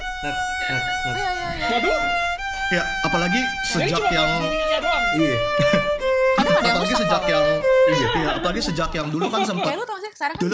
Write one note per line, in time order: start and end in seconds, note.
0.00 1.59 F#5
1.59 2.38 F5
2.38 3.98 G5
4.01 4.39 F5
4.39 4.79 D#5
4.81 5.18 F5
5.18 5.98 D5
5.99 6.39 C5
6.41 6.61 D5
6.61 6.80 F5
6.80 7.20 D#5
7.21 7.61 D5
7.61 8.01 C5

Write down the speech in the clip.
net net net iya iya iya Waduh, Ya, apalagi jadi sejak cuma yang iya doang. iya kadang ada yang apalagi sejak malah. yang iya, iya, apalagi sejak yang dulu kan sempat kayak lu tau sih sekarang kan Dulu